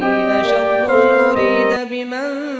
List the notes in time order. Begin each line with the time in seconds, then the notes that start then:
0.00 C4 G4 D#5 G5
0.42 A#3 D5
0.86 A3 C4 C5 F5
1.33 G3 A#4 D#5